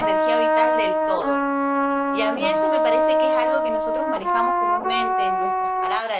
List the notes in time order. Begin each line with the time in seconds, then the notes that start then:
0.00 D#4
1.21 C#4
2.40 D#4
4.21 F4
4.83 F#4